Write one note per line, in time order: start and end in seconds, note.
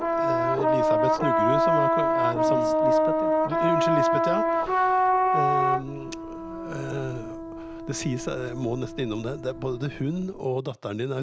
0.00 0.58 E4
0.61 1.19 D#4
1.20 2.35 E4
2.35 3.50 D#4
3.50 4.66 E4
4.66 5.80 F#4
5.80 10.41 E4